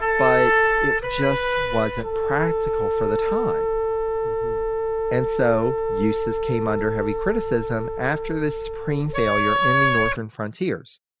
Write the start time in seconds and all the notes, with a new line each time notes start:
0.00 A4
1.02 B4
2.03 A4
9.13 C#5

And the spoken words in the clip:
but it just wasn't practical for the time. Mm-hmm. And so Eustis came under heavy criticism after this supreme failure in the northern frontiers.